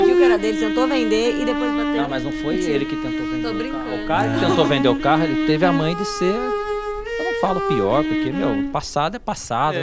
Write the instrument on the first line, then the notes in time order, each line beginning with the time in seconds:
viola
0.00 F4
0.38 D#4
1.23 D4
2.09 D#4
4.15 C#4
4.99 D#4
5.60 C#4
5.81 G#4
7.06 A#4
7.46 G4
7.90 D#4
8.30 C#4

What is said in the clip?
fingiu que era dele, tentou vender e depois bateu. não, mas não foi Mentira. ele que tentou vender Tô o carro. brincando. O cara que tentou vender o carro, ele teve a mãe de ser. Eu não falo pior, porque, meu, passado é passado, É.